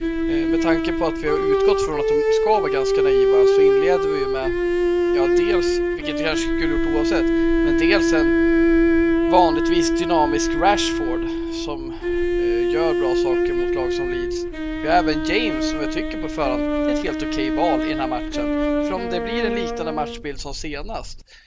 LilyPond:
\new Staff \with { instrumentName = "viola" } { \time 4/4 \tempo 4 = 95 e'2 g'4 a'4 | g'2. f'4~ | f'4. d'8 e'2~ | e'1~ |
e'2. f'4~ | f'2. dis'4~ | dis'2 d'4 dis'4~ | dis'4 d'4 ais2 | }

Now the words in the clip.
Eh, med tanke på att vi har utgått från att de ska vara ganska naiva så inleder vi ju med, ja dels, vilket vi kanske skulle gjort oavsett, men dels en vanligtvis dynamisk Rashford som eh, gör bra saker mot lag som Leeds. Vi har även James som jag tycker på förhand, det är ett helt okej val i den här matchen. För om det blir en liknande matchbild som senast